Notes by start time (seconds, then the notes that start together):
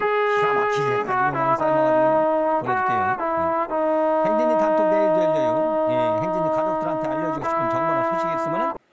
0.00 G#4
1.06 F#4
1.34 E4
1.59 D#4
2.66 F#4
3.18 E4
3.69 D#4
7.42 E4